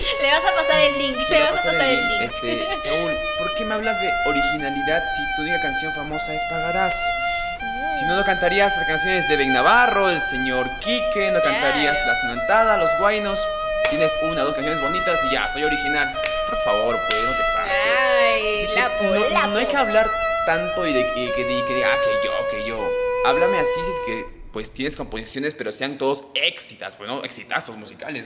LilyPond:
\new Staff \with { instrumentName = "violin" } { \time 4/4 \tempo 4 = 79 cis''4. dis''8 f''4 dis''4~ | dis''4 f''4 g''2 | f''2 g''2~ | g''2~ g''16 dis''4 fis''8.~ |
fis''16 e''4 dis''2 e''8.~ | e''16 fis''4 dis''4 e''4 cis''8.~ | cis''16 dis''4.~ dis''16 e''4 dis''4 | cis''2 b'2 | }